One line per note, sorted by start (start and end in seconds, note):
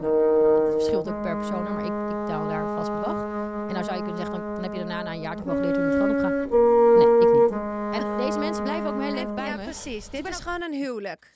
0.00 1.03 D#3
1.03 5.43 G#3
5.44 6.47 C#4
6.50 7.49 A#3
7.49 9.56 G#3